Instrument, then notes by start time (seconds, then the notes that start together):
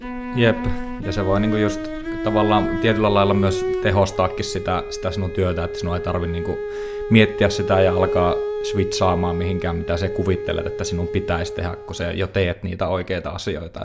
viola
0.00 B3
1.02 D#4
2.03 E4
3.03 F#4
4.07 G#4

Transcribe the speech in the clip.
Jep, ja se voi niinku just tavallaan tietyllä lailla myös tehostaakin sitä, sitä sinun työtä, että sinun ei tarvitse niinku miettiä sitä ja alkaa switchaamaan mihinkään, mitä se kuvittelet, että sinun pitäisi tehdä, kun se jo teet niitä oikeita asioita.